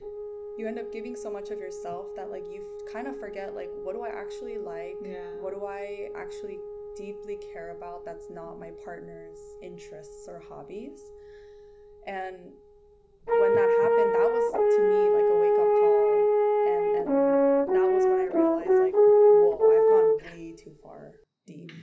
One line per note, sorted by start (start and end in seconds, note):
0.00 13.27 G#4
13.27 14.53 A#4
14.54 17.06 G#4
17.06 17.67 C#4
17.67 18.30 F#4
18.33 18.65 E4
18.65 18.93 F#4
18.93 19.56 G#4
19.59 20.22 A4